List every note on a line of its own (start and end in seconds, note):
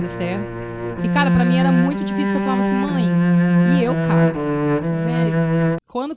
0.00 0.96 A#2
0.96 1.91 F3
1.91 2.88 G3
2.89 3.85 F3
3.86 4.34 E3
4.34 4.82 D3
4.82 5.78 E3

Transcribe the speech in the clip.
da Serra. E, cara, pra mim era muito difícil, que eu falava assim, mãe, e eu, cara? Né? Quando